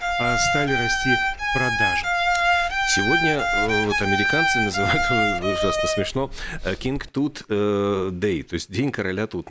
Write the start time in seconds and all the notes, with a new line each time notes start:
0.00 F5
0.66 G5
1.39 G#5
2.03 F5
2.69 G5
3.39 F5
3.68 G5
3.90 G#5
4.03 G5
4.73 F5
5.41 D#5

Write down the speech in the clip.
а, стали расти продажи. Сегодня э, вот американцы называют ужасно смешно э, King Tut э, Day, то есть День короля Тут.